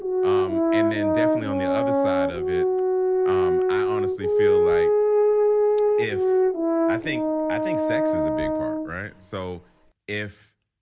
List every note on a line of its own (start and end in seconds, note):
0.00 0.47 F#4
0.47 0.93 E4
0.93 1.39 D#4
1.39 2.33 C#4
2.34 4.20 F#4
4.20 6.07 G#4
6.08 6.53 F#4
6.53 7.00 E4
7.03 8.91 D#4